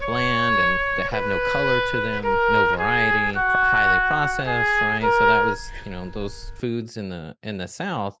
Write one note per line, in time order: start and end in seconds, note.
0.00 1.11 C#5
1.11 2.22 B4
2.23 2.77 A#4
2.77 3.33 G#4
3.34 4.45 F#4
4.45 5.01 G#4
5.01 5.57 A#4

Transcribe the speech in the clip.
bland and that have no color color to them, no variety, pr- highly processed, right? So that was, you know, those foods in the in the South.